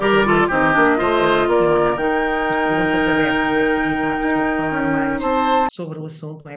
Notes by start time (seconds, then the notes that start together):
0.00 G3 G4 A#4 D5
0.25 F4 A4
0.47 C4 D#4 G4 D#5
0.73 A#3 D4
0.97 A3 F4 C5
1.47 A#3 A#4 D5
1.97 D#3 D#4 G5
4.22 D#4
4.71 C#4
5.19 C4 C5 A5